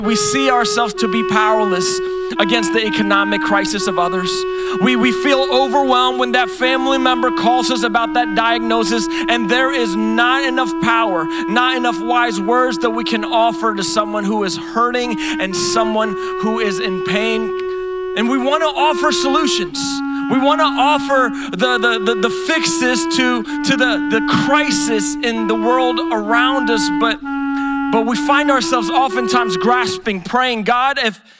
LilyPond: \new Staff \with { instrumentName = "clarinet" } { \time 4/4 \tempo 4 = 64 gis'4 fis'4. e'8 dis'4 | fis'2. e'4~ | e'8 dis'8 e'2.~ | e'1 |
dis'8 f'8 fis'2. | f'4 cis'2 fis'4 | e'4 d'2 e'4 | d'4 cis'4 d'8 e'8 fis'4 | }